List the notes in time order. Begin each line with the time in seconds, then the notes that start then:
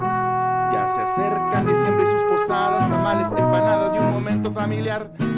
0.00 F#4
1.65 G#4
2.48 F#4
2.89 E4
3.32 D#4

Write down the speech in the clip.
Ya se acercan diciembre y sus posadas, tamales, empanadas y un momento familiar.